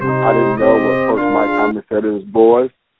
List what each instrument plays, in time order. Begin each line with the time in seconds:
0.00 tuba C3, horn G4, trumpet C5
0.07 trombone D#4
0.56 tuba C4, trombone G4, horn C5, trumpet D#5
1.15 tuba D4, trombone F4, horn A#4, trumpet F5
1.45 horn G#4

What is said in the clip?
I didn't know what Coach Mike Thomas said to his boys,